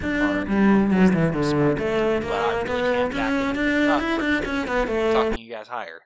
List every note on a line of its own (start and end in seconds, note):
0.02 0.46 D4
0.46 0.90 G3
0.90 1.13 F#3
1.13 1.32 E3
1.32 1.77 D3
1.78 2.21 A3
2.21 2.66 A#3
2.66 3.11 B3
3.12 3.55 C#4
3.55 3.99 D4
3.99 4.20 E4
4.20 4.42 D4
4.45 4.67 C#4
4.67 4.87 B3
4.87 5.31 A3